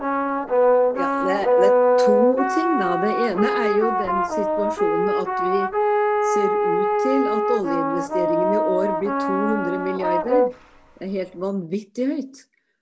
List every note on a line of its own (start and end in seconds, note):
0.00 0.48 C#4
0.49 0.94 B3
0.94 1.42 C#4
1.44 2.37 B3
2.37 3.32 F#4
3.37 3.81 G#4
3.81 4.05 F#4
4.06 4.29 F4
4.29 4.76 D#4
4.76 5.24 G#4
5.25 5.72 F#4
5.72 7.63 G#4
7.63 8.09 C#4
8.09 9.04 D#4
9.04 9.99 C#4
10.02 10.26 D#4
10.26 10.50 B3